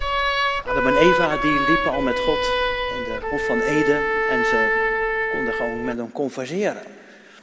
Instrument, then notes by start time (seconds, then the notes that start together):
oboe
0.00 C#5
0.66 B4
1.29 C#5
1.91 B4
3.22 A4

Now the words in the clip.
Adam en Eva die liepen al met God in de Hof van Eden en ze konden gewoon met hem converseren.